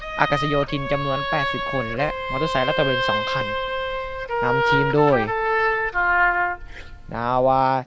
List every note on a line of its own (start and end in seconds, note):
0.00 0.66 D#5
0.67 1.97 C#5
1.97 4.28 C5
4.29 4.95 A#4
4.96 5.11 A4
5.11 5.26 G4
5.26 5.92 A4
5.93 6.58 F4